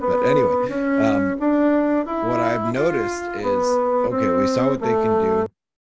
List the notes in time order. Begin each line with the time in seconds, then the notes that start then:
0.00 B3
0.68 C#4
1.39 D4
2.05 E4
2.75 F4
3.42 B3
4.09 C4
4.80 A3